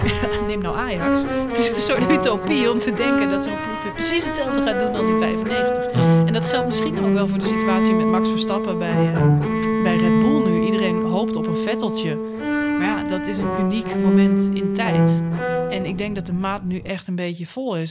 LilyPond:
\new Staff \with { instrumentName = "double bass" } { \time 4/4 \tempo 4 = 121 gis2 cis'8 c'8 ais8 gis8 | fis4 gis4 cis'4 dis'4 | e'8 dis'8 cis'8 b8 a4 b4 | e4 b8 a8 g4 a4~ |
a2 e8 d8 a4~ | a1~ | a4 d'2 fis4 | g2 e4 b4 | }